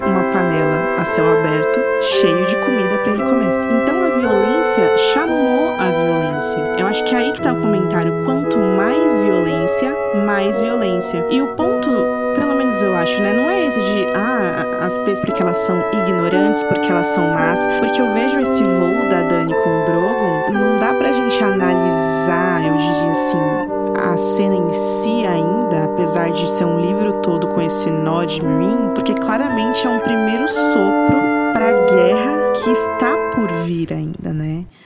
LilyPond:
<<
  \new Staff \with { instrumentName = "trumpet" } { \time 4/4 \tempo 4 = 57 c''2 d''4 e''4 | fis''4 g''4 fis''4 e''4~ | e''2. dis''4~ | dis''2~ dis''8 e''4 fis''8~ |
fis''8 g''4 e''4 a''4 g''8~ | g''8 a''2 g''4.~ | g''1 | a''8 g''8 f''4. d''8 c''4 | }
  \new Staff \with { instrumentName = "horn" } { \time 4/4 g'4 a'8 c''4 b'8 c''4~ | c''4 b'4 a'4 gis'4 | b'4 cis''4. ais'8 b'4~ | b'2~ b'8 a'4.~ |
a'8 g'2 c''4 b'8~ | b'8 e''4 d''8 c''8 ais'4.~ | ais'1 | a'2 b'4 a'4 | }
  \new Staff \with { instrumentName = "trombone" } { \time 4/4 e'2 g'2 | a'4 dis'8 e'4 dis'8 e'4 | gis'2 fis'2~ | fis'2~ fis'8 e'4 d'8~ |
d'4. c'8 d'8 e'8 fis'8 g'8~ | g'4. fis'4 d'4.~ | d'2. e'4~ | e'4 d'4 b4 e'4 | }
  \new Staff \with { instrumentName = "tuba" } { \time 4/4 c'8 b8 a4 g4 c'4 | b8 a8 b2 e4 | e'8 dis'8 cis'4 ais4 b4~ | b2~ b8 cis'4 d'8~ |
d'8 b4 c'4 a4 b8~ | b8 c'4 d'4 g4.~ | g2. c'4 | cis'4 d'4 gis4 a4 | }
>>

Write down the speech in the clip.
uma panela a céu aberto, cheio de comida para ele comer. Então a violência chamou a violência. Eu acho que é aí que tá o comentário. Quanto mais violência, mais violência. E o ponto Pelo menos eu acho, né? Não é esse de, ah, as pessoas porque elas são ignorantes, porque elas são más. Porque eu vejo esse voo da Dani com o Drogon, não dá pra gente analisar, eu diria assim, a cena em si ainda, apesar de ser um livro todo com esse nó de Meereen, porque claramente é um primeiro sopro para a guerra que está por vir ainda, né?